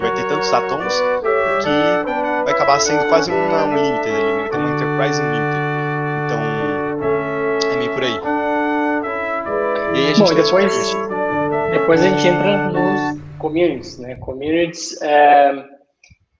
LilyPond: <<
  \new Staff \with { instrumentName = "trumpet" } { \time 4/4 \tempo 4 = 146 cis''2 d''4 e''4 | fis''4 g''8 fis''8 e''4 fis''4 | e''8 fis''16 g''16 e''2 d''4~ | d''1~ |
d''4 e''2. | fis''2 e''4 d''4~ | d''4 cis''2 d''4 | e''4 fis''2 a''4 | }
  \new Staff \with { instrumentName = "horn" } { \time 4/4 ais'2 b'4 cis''4 | d''4 b'4. a'4. | b'4 a'2.~ | a'1~ |
a'1~ | a'2. b'4 | gis'4 a'2.~ | a'1 | }
  \new Staff \with { instrumentName = "trombone" } { \time 4/4 fis'2. g'4 | a'4 d'4 e'4 d'8 cis'8 | d'2 cis'4 fis'4~ | fis'1~ |
fis'4 cis'2. | d'2 e'2~ | e'2. d'4~ | d'8 cis'8 d'2 fis'4 | }
  \new Staff \with { instrumentName = "tuba" } { \time 4/4 fis2 b4 a8 g8 | d'4 b4 cis'4 d'4 | g4 a2 d4~ | d1 |
d'4 a2. | d'2 cis'4 gis4 | e4 a4 g4 fis8 d8 | a4 d2 d'4 | }
>>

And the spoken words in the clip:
vai ter tantos add-ons que vai acabar sendo quase uma Unlimited ali, né? Ele tem uma Enterprise Unlimited. Então, é meio por aí. E aí a gente Bom, depois, depois a gente entra nos communities, né? Communities, é,